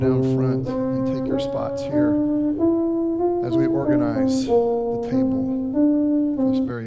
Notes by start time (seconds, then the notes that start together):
0.00 C3
0.66 C4
1.31 C#4
1.91 D4
2.59 E4
3.18 F4
3.49 E4
3.84 D4
4.13 C4
4.47 A#3
5.11 C4
5.73 D4
6.37 C4